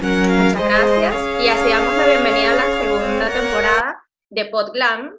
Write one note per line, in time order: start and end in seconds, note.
0.00 0.56 F#3
0.00 0.54 C#4
0.00 0.56 A#4
0.00 0.28 F#5
0.28 0.55 F5
0.54 1.12 G#3
0.54 3.26 G#4
0.54 1.10 C5
0.54 1.10 D#5
1.10 3.00 C#4
1.10 3.81 C#5
1.10 3.28 F5
3.00 3.25 C4
3.25 3.80 A#3
3.25 3.81 A#4
3.25 3.81 F#5